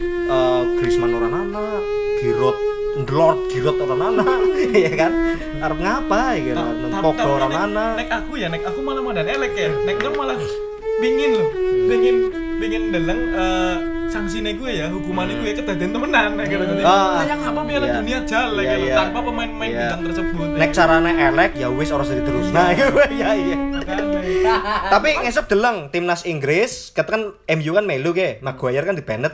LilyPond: \new Staff \with { instrumentName = "viola" } { \time 4/4 \tempo 4 = 78 f'2 gis'2 | fis'2~ fis'8 e'8 dis'4~ | dis'2. gis'4~ | gis'2 a'4 fis'4 |
e'2. d'4~ | d'1~ | d'2 e'8 d'8 e'4 | d'2 cis'4 d'8 fis'8 | }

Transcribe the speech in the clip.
Eh Griezmann orang nana, Giroud Lord Giroud orang nana, ya kan? Arep ngapa ya kan? Ta- Pogba orang nek- nana. Nek aku ya, nek aku malah madan elek ya. Nek malah pingin loh. Pingin pingin deleng eh sanksinya gue ya, hukumannya gue kedadian temenan ya, gitu. Jadi, Ah, kayak ngapa Piala iya. Dunia jalan Iya, iya. tanpa pemain-pemain Iya. bintang tersebut. ya, Nek gitu. carane elek ya wis ora usah diterus. Nah, iya iya. Makanya. Tapi ngesuk deleng timnas Inggris, ket kan MU kan melu ke, Maguire kan di Bennett